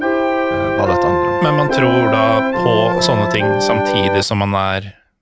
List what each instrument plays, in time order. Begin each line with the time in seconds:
0.00 tuba E4, trombone G4, horn C5, trumpet G5
0.84 trombone F4, tuba F4, trumpet A5
1.70 tuba C4, trombone E4, trumpet G5
2.52 tuba F3, trombone F4, trumpet A5
2.97 trombone E4
3.39 tuba G3, trombone D4, trumpet G5
3.83 horn B4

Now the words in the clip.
eh, hva dette handler om. Men man tror da på sånne ting samtidig som man er